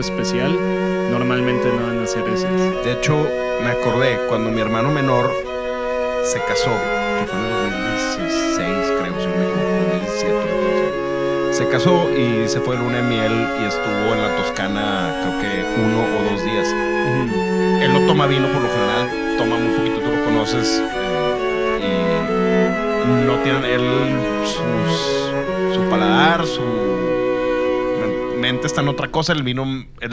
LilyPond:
<<
  \new Staff \with { instrumentName = "violin" } { \time 4/4 \tempo 4 = 66 cis''2. dis''4~ | dis''4 cis''4 dis''4 f''4 | fis''4 e''4 dis''4. cis''8~ | cis''2 f''2 |
fis''2 gis''4 a''4 | gis''2 fis''2 | e''2 dis''4 cis''4~ | cis''4 b'2. | }
  \new Staff \with { instrumentName = "violin" } { \time 4/4 ais'4. b'8 cis''4. b'8~ | b'4 cis''4 b'2 | cis''8 dis''4 cis''4. c''4 | gis'2 cis''2~ |
cis''4 b'2 a'4 | d''4 a'2 d''8 cis''8 | b'8 a'8 gis'4 fis'8 b'4. | ais'4 fis'2. | }
  \new Staff \with { instrumentName = "viola" } { \time 4/4 fis'1~ | fis'2. gis'4 | fis'8 dis'8 e'8 gis'8 a'4 gis'8 fis'8 | f'2 gis'2 |
cis'4 dis'4 f'4 fis'4~ | fis'4 e'4 d'8 e'8 fis'4 | b4. cis'8 dis'4 gis'4 | fis'8 e'8 dis'2. | }
  \new Staff \with { instrumentName = "cello" } { \time 4/4 fis4. gis8 ais8 fis8 b4~ | b4 ais4 b4 ais8 gis8 | ais8 c'8 cis'4 fis4 gis4 | cis2 cis'4 b4 |
ais4 a4 gis4 fis4 | cis'8 b8 cis'4 d'8 cis'8 b8 a8 | gis8 fis8 gis8 ais8 b8 gis8 e8 cis8 | fis4 b,2. | }
>>